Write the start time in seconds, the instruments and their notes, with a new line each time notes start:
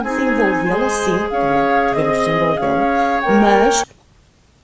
0.00 bassoon C4, clarinet D#4, oboe G#4, flute G#5
0.64 bassoon G#3, clarinet G#4, oboe C5
1.30 bassoon C#4, oboe C#5, flute F5
1.93 bassoon C4, flute D#5, oboe D#5
2.57 bassoon C#4, oboe C#5, flute F5
3.20 bassoon A#3, clarinet A#4, flute G5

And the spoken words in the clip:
desenvolvê-la, sim, também devemos desenvolvê-la, mas,